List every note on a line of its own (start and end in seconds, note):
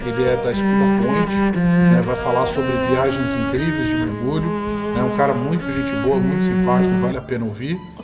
0.00 0.51 A#3
0.52 1.03 G3
1.03 1.27 G#3
1.27 1.53 G3
1.55 2.03 F3
2.03 2.54 A#3
2.54 3.05 C4
3.05 3.56 C#4
3.56 4.07 D#4
4.07 5.60 G#3
5.60 6.10 C#4
6.11 7.12 F#3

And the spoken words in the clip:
Ele é da Scuba Point, né? vai falar sobre viagens incríveis de mergulho. É um cara muito gente boa, muito simpático, vale a pena ouvir.